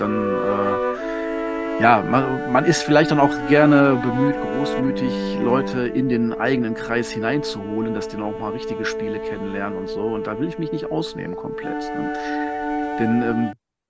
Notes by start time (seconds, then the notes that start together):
0.00 B3 F#4 B4 D5
0.95 C#4 E4 A4 E5
1.92 D4 F#5
3.39 C#4
3.85 B3 B4
4.34 A3
4.81 G3 E5
5.79 A3 C#4 A4
11.61 D4 F#5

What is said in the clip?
dann, äh, ja, man, man ist vielleicht dann auch gerne bemüht, großmütig Leute in den eigenen Kreis hineinzuholen, dass die noch mal richtige Spiele kennenlernen und so. Und da will ich mich nicht ausnehmen komplett. Ne? Denn ähm,